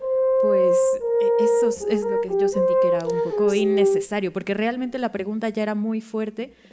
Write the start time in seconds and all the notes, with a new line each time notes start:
0.00 C5
1.00 A#4
1.80 G#4
2.02 A#4
2.28 G4
2.52 C5
3.04 A#4
3.29 G#4
3.56 G4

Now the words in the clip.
pues e, eso es lo que yo sentí que era un poco innecesario, porque realmente la pregunta ya era muy fuerte,